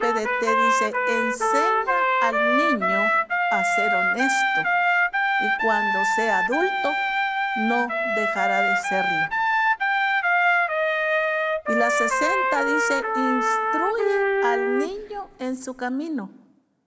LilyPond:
\new Staff \with { instrumentName = "trumpet" } { \time 4/4 \tempo 4 = 129 a'8 b'8 c''4 b'4 a'4 | c''4 d''4 e''4 f''4~ | f''4 g''4 f''4 g''4 | a''2 g''2~ |
g''4 e''4 f''4 g''4 | a''4 g''4 f''4 dis''4~ | dis''4 d''4 c''4 ais'4 | a'2 g'2 | }